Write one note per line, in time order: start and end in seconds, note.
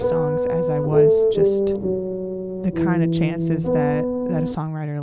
0.00 0.88 B3
0.91 1.34 A3
1.34 1.79 G3
1.82 2.73 F#3
2.73 3.64 E3
3.64 4.55 B3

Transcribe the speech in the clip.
songs as I was just the kind of chances that that a songwriter